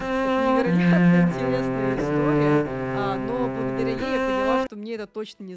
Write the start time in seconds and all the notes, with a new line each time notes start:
0.00 C4
0.65 F3
1.30 C3
2.00 D3
2.65 C3
4.00 C4